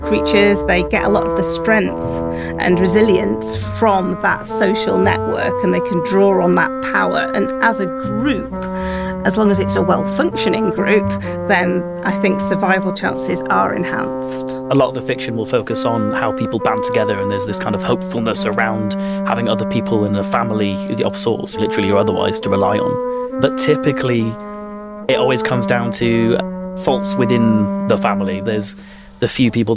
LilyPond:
\new Staff \with { instrumentName = "bassoon" } { \time 4/4 \tempo 4 = 67 d4 e4 e,4 a,4 | gis4 a4 b4 c'4~ | c'4. fis4 g4 a8 | g8 f4 g4 c4.~ |
c4. c'4 b4 fis8~ | fis8 g2.~ g8 | a4 b4 c'4 gis4 | a8 g8 fis4 g2 | }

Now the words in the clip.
creatures. They get a lot of the strength and resilience from that social network and they can draw on that power. And as a group, as long as it's a well functioning group, then I think survival chances are enhanced. A lot of the fiction will focus on how people band together, and there's this kind of hopefulness around having other people in a family of sorts, literally or otherwise, to rely on. But typically, it always comes down to faults within the family. There's the few people